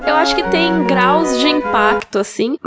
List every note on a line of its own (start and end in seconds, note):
0.00 0.80 C#4
0.00 0.42 C#4
0.00 0.43 G#4
0.00 0.40 F5
0.40 1.21 F#3
0.40 1.23 A#4
0.40 0.80 F#5
0.82 1.62 F#4
0.82 1.19 C#5
1.19 1.61 B3
1.19 2.00 B4
1.19 1.59 D#5
1.62 2.00 G#3
1.62 2.00 G#4
1.62 2.00 F5